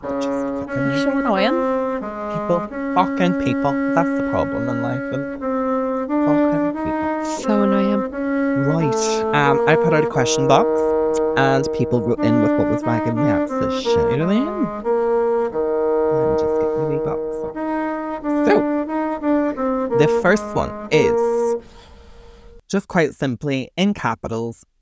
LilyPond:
\new Staff \with { instrumentName = "bassoon" } { \time 4/4 \tempo 4 = 89 cis4 cis'4 c'4 gis4 | cis'1 | c'4 d'4 dis'4 c'4 | cis'4 a4 ais4 dis4~ |
dis2 d'4 dis'8 d'8 | c'8 ais8 gis4 ais4 dis4~ | dis2 dis'4 d'4 | dis'8 d'8 c'8 ais8 gis4 ais4 | }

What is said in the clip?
just fucking so annoying. people. Fucking people. That's the problem in life. Fucking people. So annoying. Right. Um, I put out a question box and people wrote in with what was wagging the absolute shit out of them. Let me just get your wee box up. So, the first one is just quite simply in capitals,